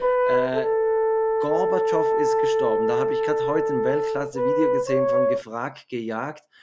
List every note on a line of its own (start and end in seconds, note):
0.00 0.51 B4
0.53 4.34 A4
4.34 4.86 B4
4.86 5.39 C#5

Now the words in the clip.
Äh, Gorbatschow ist gestorben. Da habe ich gerade heute ein Weltklasse-Video gesehen von Gefragt gejagt,